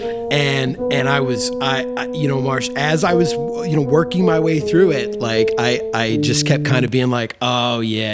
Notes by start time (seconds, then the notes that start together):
0.00 A#3
0.77 B3
3.08 A#3
3.84 B3
4.20 A3
4.59 G#3
5.32 A3
6.10 D3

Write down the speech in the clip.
and and I was I, I you know Marsh as I was you know working my way through it like I I just kept kind of being like oh yeah